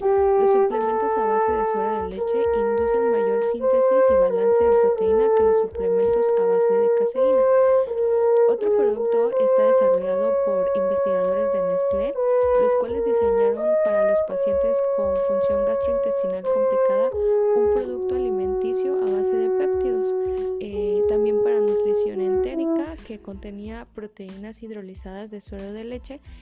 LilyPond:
\new Staff \with { instrumentName = "horn" } { \time 4/4 \tempo 4 = 84 g'4 a'2 ais'4~ | ais'4 c''4 ais'4 a'4 | ais'2 c''4 ais'4 | gis'8 ais'8 c''4 cis''2~ |
cis''4 b'4 ais'4 dis''4 | cis''2. c''4 | gis'4 fis'2.~ | fis'4 gis'2 fis'8 e'8 | }